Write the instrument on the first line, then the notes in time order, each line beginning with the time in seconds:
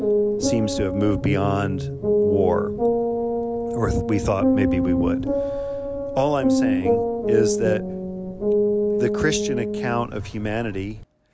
tuba
0.00 G#3
0.42 C#4
1.22 C#3
2.02 G#3
2.78 A#3
4.40 C4
5.25 C#4
6.41 C4
6.84 A#3
7.22 G#3
7.62 F#3
8.40 G#3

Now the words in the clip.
seems to have moved beyond war, or we thought maybe we would. All I'm saying is that the Christian account of humanity,